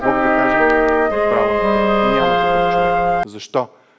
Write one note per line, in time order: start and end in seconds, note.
0.00 0.55 C4
0.00 1.09 D#4
0.00 1.09 G4
0.00 2.19 D#5
0.57 1.10 A#3
1.09 1.61 G#3
1.09 3.23 G#4
1.09 3.23 C5
1.61 2.15 G3
2.19 3.23 F3
2.19 3.23 F5